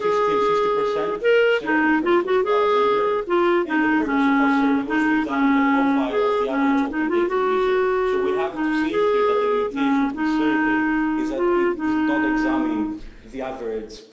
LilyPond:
\new Staff \with { instrumentName = "clarinet" } { \time 4/4 \tempo 4 = 148 gis'2. ais'4 | dis'4 f'8 fis'8 gis'2 | f'4 dis'4 cis'2 | dis'4 cis'2 gis'4 |
cis'4 dis'8 f'8 fis'2~ | fis'4 dis'4 gis'2 | cis'4 dis'2. | f'4 dis'2. | }